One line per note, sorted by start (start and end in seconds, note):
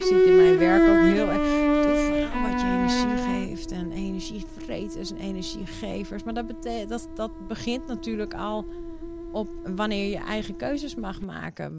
0.01 0.57 F#4
0.57 1.15 E4
1.15 2.30 D4
2.31 3.45 B3
3.45 11.23 E4